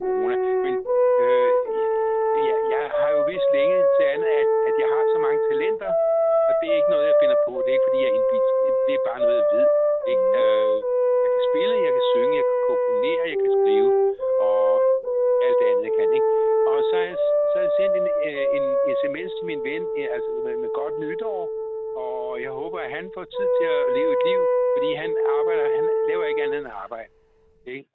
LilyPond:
\new Staff \with { instrumentName = "horn" } { \time 4/4 \tempo 4 = 72 fis'4 b'4 a'4. d''8 | cis''4 a'2 e''4 | d''4 c''2 d''4 | c''4 b'2. |
g'4 c''4 b'4 a'4~ | a'8 d''4. cis''4 a'4~ | a'1 | b'2 a'2 | }